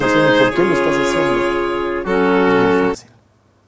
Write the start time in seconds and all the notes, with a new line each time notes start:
0.00 G#3 D#4 G#4 C5
0.50 C#3 F4 C#5
2.04 F#3 C#4 F#4 A4